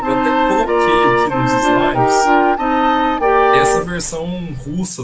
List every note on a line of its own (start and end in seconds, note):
0.00 0.64 C4
0.00 0.63 D#4
0.00 0.67 C5
0.00 0.65 A5
0.63 1.29 A#3
0.63 1.27 F4
0.63 1.29 D5
0.63 1.29 A#5
1.29 1.61 C4
1.29 1.61 D#4
1.29 1.93 C5
1.29 1.93 A5
1.61 1.93 D4
1.61 1.93 F4
1.93 2.24 D#4
1.93 2.24 G4
1.93 2.57 A#4
1.93 2.56 G5
2.24 2.56 D4
2.24 2.56 F4
2.56 3.19 C4
2.56 3.21 D#4
2.56 3.21 D#5
2.56 3.19 A5
3.19 3.83 A#3
3.19 3.86 G4
3.19 3.84 D5
3.19 3.83 G5